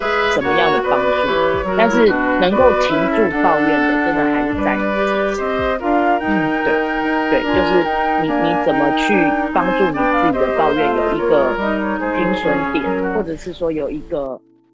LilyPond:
<<
  \new Staff \with { instrumentName = "flute" } { \time 4/4 \tempo 4 = 145 e''4 fis''4 d''4 cis''4~ | cis''4 b'4 d''4 e''4 | fis''2. d''4~ | d''4 dis''4 f''4 g''4~ |
g''2 gis''4 g''4 | gis''4 g''2 gis''4 | g''8 f''8 dis''4 f''8 dis''8 cis''4 | dis''8 cis''8 c''4 cis''4 ais'4 | }
  \new Staff \with { instrumentName = "oboe" } { \time 4/4 b'4 cis''4 b'2 | ais'4 fis'4 b'4. a'8~ | a'2. b'4~ | b'4 c''4 ais'2~ |
ais'1~ | ais'2. c''4 | d''4 c''2 ais'4~ | ais'4 gis'2~ gis'8 fis'8 | }
  \new Staff \with { instrumentName = "clarinet" } { \time 4/4 gis'4 fis'2 g'4 | fis'8 e'8 d'4 fis'4 e'4 | d'1 | g'2 f'4 dis'4~ |
dis'2 f'4 dis'4 | ais4 dis'2. | d'4 g'4 f'2 | dis'2 cis'2 | }
  \new Staff \with { instrumentName = "bassoon" } { \time 4/4 gis4 ais4 b4 e4 | fis4 b,4 b4 cis'4 | d'2 d4 g4~ | g4 c'4 d'4 dis'4 |
dis4 dis'4 d'4 dis'4 | d'4 dis'4 d'4 c'4 | b4 c'8 ais8 a4 ais8 gis8 | g4 gis8 fis8 f8 cis8 fis4 | }
>>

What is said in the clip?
什么样的帮助？但是能够停住抱怨的，真的还是在你自己。嗯，对，对，就是你你怎么去帮助你自己的抱怨有一个停损点，或者是说有一个